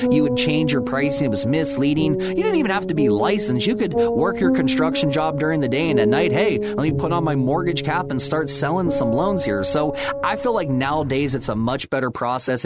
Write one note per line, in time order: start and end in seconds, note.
0.00 0.98 B3
0.98 1.97 C#4
1.97 2.95 F#3
2.95 3.93 G#3
3.93 4.42 A#3
4.42 4.90 C4
4.90 5.87 C#4
5.87 6.85 G#3
6.87 8.84 C#3
8.85 10.82 C#4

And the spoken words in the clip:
You would change your pricing. It was misleading. You didn't even have to be licensed. You could work your construction job during the day and at night, hey, let me put on my mortgage cap and start selling some loans here. So I feel like nowadays it's a much better process.